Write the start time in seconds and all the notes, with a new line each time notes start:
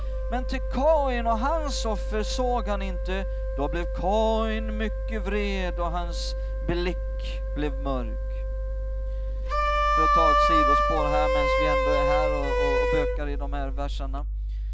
0.00 C5
9.50 D5
10.97 C5
12.42 B4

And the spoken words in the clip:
men till Kain och hans offer såg han inte. Då blev Kain mycket vred och hans blick blev mörk. För att ta ett sidospår här medan vi ändå är här och, och, och bökar i de här verserna,